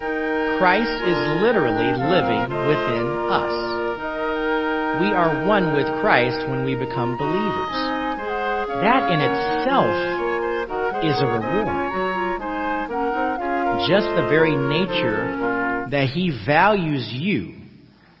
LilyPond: <<
  \new Staff \with { instrumentName = "flute" } { \time 4/4 \tempo 4 = 121 g''2 gis''4 g''4 | f''4 dis''4 d''2 | dis''8. g''2.~ g''16~ | g''4. ais''2 gis''8~ |
gis''8. fis''8. f''4 fis''4 gis''8~ | gis''4. fis''4. gis''4 | ais''4 gis''4 fis''4 f''4 | dis''4 cis''4 c''8 ais'4. | }
  \new Staff \with { instrumentName = "oboe" } { \time 4/4 ais'1 | a'8 ais'8 c''4 ais'2~ | ais'1~ | ais'2~ ais'8 dis''4.~ |
dis''8 c''4 cis''2 c''8~ | c''8 cis''8 c''8 ais'8 c''8 cis''8 dis''8 cis''8~ | cis''4 c''4 ais'4 gis'8 ais'8 | c''4 ais'4 a'4 f'4 | }
  \new Staff \with { instrumentName = "clarinet" } { \time 4/4 dis'2 f'4 dis'8 d'8 | c'4 f'2. | dis'1~ | dis'2 f'8 fis'4 dis'8~ |
dis'8 gis'2 cis'8 dis'8 f'8~ | f'4. fis'8 gis'4 dis'8 f'8 | fis'8 f'8 dis'4 cis'8 dis'8 f'4~ | f'2 dis'8 cis'4. | }
  \new Staff \with { instrumentName = "bassoon" } { \time 4/4 dis2 d4 dis4 | f4 a4 ais4 ais,4 | dis1~ | dis2~ dis8 dis'4 c'8~ |
c'8 gis4 cis'4 ais4 f8~ | f8 ais4 dis8 gis8 ais8 c'8 cis'8 | fis4 gis4 ais8 c'8 cis'4 | a4 ais4 f4 ais,4 | }
>>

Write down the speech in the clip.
Christ is literally living within us. We are one with Christ when we become believers. That in itself is a reward. Just the very nature that He values you